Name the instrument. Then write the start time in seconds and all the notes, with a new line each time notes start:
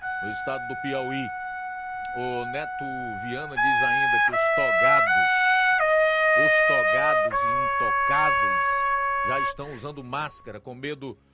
trumpet
0.00 F#5
3.55 G#5
4.32 E5
5.07 F#5
5.79 D#5
7.31 C#5